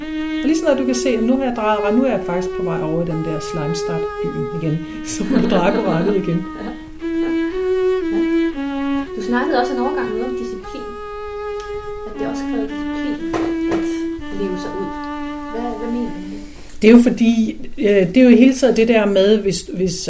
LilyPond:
\new Staff \with { instrumentName = "viola" } { \time 4/4 \tempo 4 = 116 dis'4 fis'2 gis'4 | fis'2 gis'2~ | gis'4 dis'2.~ | dis'4. e'4 fis'4 e'8~ |
e'8 cis'4 fis'2~ fis'8~ | fis'8 gis'2. cis'8~ | cis'8 d'4 e'2 d'8~ | d'1 | }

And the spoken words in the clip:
Og lige sådan, at du kan se, at nu har jeg drejet ret, nu er jeg faktisk på vej over i den der Slimestad-byen igen. Så må du dreje på rettet igen. Ja. ja. Du snakkede også en overgang noget om disciplin. At det også krævede disciplin at leve sig ud. Hvad, hvad mener du med det? Det er jo fordi, øh, det er jo hele tiden det der med, hvis, hvis